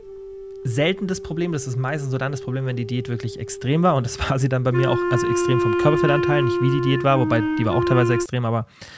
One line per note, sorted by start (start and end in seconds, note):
0.00 4.71 G4
4.71 7.06 F4
7.07 7.66 D#4
7.68 8.26 F4